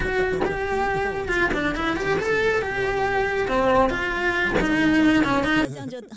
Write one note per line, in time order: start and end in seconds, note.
0.00 0.41 F#4
0.44 1.28 G4
1.28 1.50 F4
1.53 1.75 D4
1.75 1.96 E4
1.96 2.18 G4
2.19 2.62 A4
2.62 3.48 G4
3.48 3.89 C4
3.89 4.55 F4
4.60 5.24 D#4
5.24 5.44 C#4
5.44 5.65 D#4